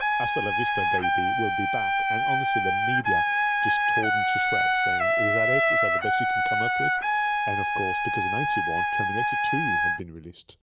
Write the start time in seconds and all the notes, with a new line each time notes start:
0.00 G#5
1.02 G5
3.04 G#5
4.03 F#5
5.00 E5
6.00 F#5
7.01 G#5